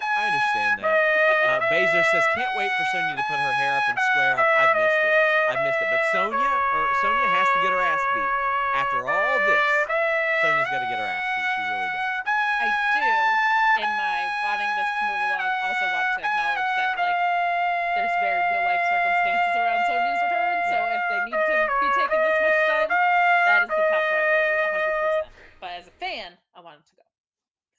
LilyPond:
\new Staff \with { instrumentName = "trumpet" } { \time 4/4 \tempo 4 = 76 gis''4 dis''4 e''4 fis''4 | gis''4 fis''8 e''8 dis''4 e''4 | cis''2.~ cis''8 d''8~ | d''8 e''4 fis''2 gis''8~ |
gis''8 a''4 gis''2 fis''8~ | fis''8 gis''8 fis''8 f''2~ f''8~ | f''2. dis''8 cis''8 | dis''4 f''4 dis''2 | }